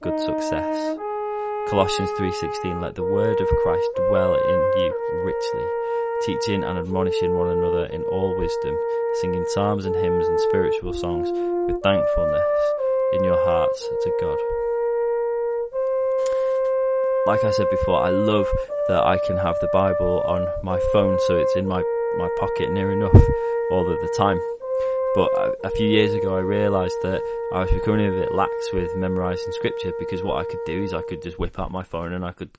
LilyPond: \new Staff \with { instrumentName = "horn" } { \time 4/4 \tempo 4 = 61 dis'4 gis'2 ais'4 | c''4 ais'2 a'4 | ais'2 a'4 f'4 | d''4 c''4 ais'2 |
c''2. d''4~ | d''4 c''4 ais'2~ | ais'4 c''4 ais'2~ | ais'1 | }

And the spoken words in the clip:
good success. Colossians 3:16 let the word of Christ dwell in you richly teaching and admonishing one another in all wisdom singing psalms and hymns and spiritual songs with thankfulness in your hearts to God like I said before I love that I can have the Bible on my phone so it's in my my pocket near enough all of the time but a, a few years ago, I realised that I was becoming a bit lax with memorising scripture because what I could do is I could just whip out my phone and I could,